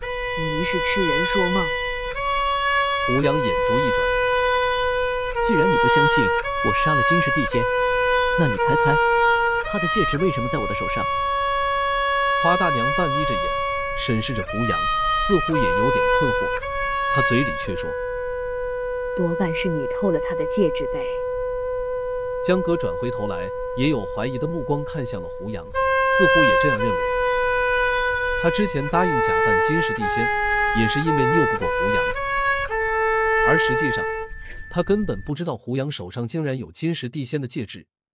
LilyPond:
\new Staff \with { instrumentName = "oboe" } { \time 4/4 \tempo 4 = 56 b'2 cis''4 b'4~ | b'4 ais'4 cis''4 b'4 | ais'4 dis''8 cis''2~ cis''8~ | cis''4. dis''4 b'4 cis''8~ |
cis''8 b'2.~ b'8~ | b'1 | c''4 b'2 a'4 | gis'4 a'8 b'8 cis''8 a'4. | }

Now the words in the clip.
无疑是痴人说梦。胡杨眼珠一转，既然你不相信我杀了金氏地仙，那你猜猜，他的戒指为什么在我的手上？花大娘半眯着眼审视着胡杨，似乎也有点困惑。她嘴里却说：“多半是你偷了他的戒指呗。”江哥转回头来。也有怀疑的目光看向了胡杨，似乎也这样认为。他之前答应假扮金氏地仙，也是因为拗不过胡杨，而实际上，他根本不知道胡杨手上竟然有金石地仙的戒指，